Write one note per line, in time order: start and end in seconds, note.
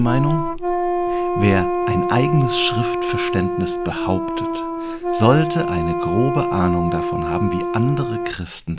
0.00 0.56 E4
0.57 3.89 F4
3.89 4.98 E4
4.98 8.32 F4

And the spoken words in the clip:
Meinung? Wer ein eigenes Schriftverständnis behauptet, sollte eine grobe Ahnung davon haben, wie andere Christen